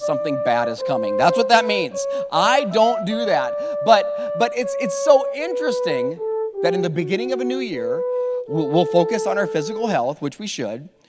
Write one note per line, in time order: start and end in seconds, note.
0.00 0.77 D5
0.78 1.51 C5
1.51 1.89 B4
1.91 2.29 C#5
2.33 2.70 D5
2.70 3.09 E5
3.09 4.60 D5
4.60 5.37 C#5
5.39 6.16 B4
6.16 6.53 A4
6.53 6.92 G4
6.93 7.70 F#4
7.72 8.47 B4
8.47 10.00 A4